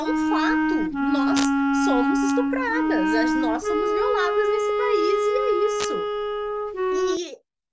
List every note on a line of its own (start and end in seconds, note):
0.00 0.90 D#4
0.90 2.68 C#4
2.68 3.57 D#4
3.61 6.73 G#4
6.73 7.17 F#4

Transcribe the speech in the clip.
um fato. Nós somos estupradas, nós somos violadas nesse país e é isso. E